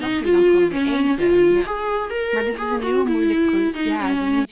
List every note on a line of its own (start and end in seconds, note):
0.00 0.23 D#4
0.23 0.70 F4
0.71 1.17 C#4
1.17 1.64 F4
1.66 2.10 G#4
2.10 2.57 A#4
2.57 2.81 G#4
2.82 3.06 F#4
3.06 3.74 E4
3.74 3.97 D#4
3.99 4.45 C#4